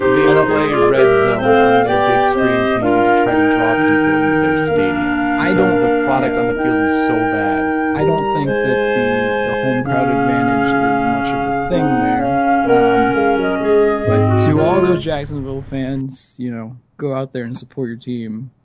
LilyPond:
<<
  \new Staff \with { instrumentName = "flute" } { \time 4/4 \tempo 4 = 128 c''4. d''8 e''4 f''4 | g''4 dis''4 f''4 g''4~ | g''2 f''2~ | f''2 g''2~ |
g''4 ais''4 gis''2~ | gis''4 f''2.~ | f''4 fis''4 f''4 fis''4 | f''8 dis''2~ dis''8 cis''4 | }
  \new Staff \with { instrumentName = "clarinet" } { \time 4/4 g'4 gis'4 ais'4 c''4 | d''4 c''4 ais'2~ | ais'1~ | ais'1~ |
ais'2 c''2~ | c''4 gis'2.~ | gis'2. ais'4~ | ais'4 gis'4. fis'8 f'4 | }
  \new Staff \with { instrumentName = "clarinet" } { \time 4/4 dis'4. f'8 g'4 c'4 | g'2 f'4 dis'4~ | dis'2 d'2~ | d'2 dis'2~ |
dis'1~ | dis'4 cis'2.~ | cis'4 dis'4 cis'2~ | cis'2 c'4 gis4 | }
  \new Staff \with { instrumentName = "tuba" } { \time 4/4 c'8 ais8 gis4 g4 a4 | b4 c'4 d'4 dis'4 | dis2 ais2~ | ais2 dis'2~ |
dis'4 g4 gis2~ | gis4 cis2.~ | cis4 c'4 cis'4 ais4 | gis8 fis8 gis4 gis,4 cis4 | }
>>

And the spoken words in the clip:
They play red zone on their big screen TV to try to draw people into their stadium I don't- the product yeah. on the field is so bad. I don't think that the the home crowd advantage is much of a thing there. Um, but to all those Jacksonville fans, you know, go out there and support your team.